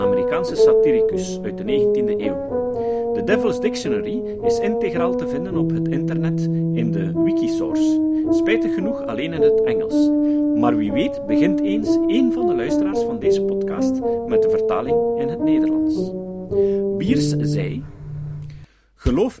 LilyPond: \new Staff \with { instrumentName = "tuba" } { \time 4/4 \tempo 4 = 109 b4 a4 fis4 gis4 | cis'8 b8 ais4 b4 gis4 | ais4 b4 e2~ | e4 e'4 dis'4 e'4 |
cis'4 a4 d'4.~ d'16 cis'16~ | cis'8 d'4 e'4 f'8 d'8 ais8 | g4 c'8 ais8 a4 ais4 | dis'4 fis4 g4 d4 | }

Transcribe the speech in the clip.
Amerikaanse satiricus uit de 19e eeuw. De Devil's Dictionary is integraal te vinden op het internet in de Wikisource, spijtig genoeg alleen in het Engels. Maar wie weet begint eens een van de luisteraars van deze podcast met de vertaling in het Nederlands. Biers zei: Geloof